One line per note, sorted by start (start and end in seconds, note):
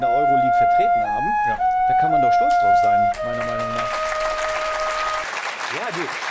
0.00 1.04 F5
1.04 1.56 G#5
1.58 2.09 F#5
2.09 3.14 F5
3.15 5.24 D#5